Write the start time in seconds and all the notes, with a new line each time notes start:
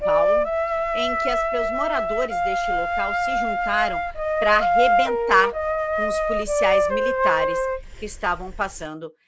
0.00 D5
0.44 E5
2.29 F5
4.14 D#5
4.60 F5
5.05 A#4
5.52 D#5
6.46 D5
6.90 C5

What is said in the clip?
Paulo em que as, os moradores deste local se juntaram para arrebentar com os policiais militares que estavam passando